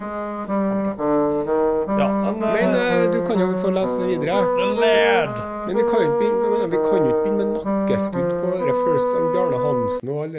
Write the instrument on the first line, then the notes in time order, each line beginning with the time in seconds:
bassoon
0.00 G#3
0.47 G3
0.97 D3
1.45 D#3
1.86 G3
2.39 G#3
2.59 F#3
2.87 F3
3.33 F#3
3.79 B2
4.30 B3
4.75 A#3
5.23 G#3
5.73 A#3
6.69 D#3
7.63 G3
8.11 F3
8.57 B3